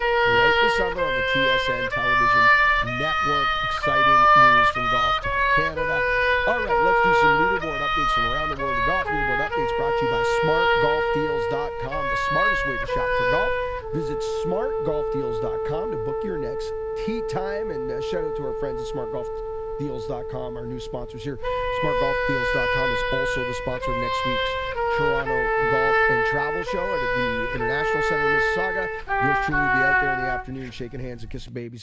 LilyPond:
\new Staff \with { instrumentName = "oboe" } { \time 4/4 \tempo 4 = 63 ais'4 c''4 d''4 dis''4 | d''4 dis''8 cis''8 b'4 ais'4 | dis''4 cis''8 gis'8 ais'2~ | ais'8 cis''4 b'4 a'4.~ |
a'1~ | a'2~ a'8 b'4.~ | b'4 c''4 ais'8 a'4. | b'4 a'4. g'8 fis'4 | }